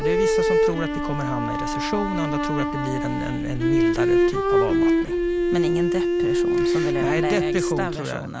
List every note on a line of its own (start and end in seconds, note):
0.00 0.72 A4
0.73 3.59 D4
3.59 3.96 E4
3.96 4.32 F4
4.33 4.69 G4
4.69 5.05 E4
5.08 7.96 F4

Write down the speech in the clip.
Det är vissa som tror att vi kommer hamna i recession, andra tror att det blir en, en, en mildare typ av avmattning. Men ingen depression som väl är Nej, den lägsta tror jag, versionen?